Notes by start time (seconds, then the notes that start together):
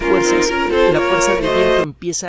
0.00 A#3 C#4 F4 A#4
0.23 C4 D#4
0.47 C#4 F4 A#4
0.70 C4 A4 C5
0.91 A#3 A#4 C#5
1.36 A3 F#4 C5
1.44 D#5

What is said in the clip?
fuerzas, la fuerza del viento empieza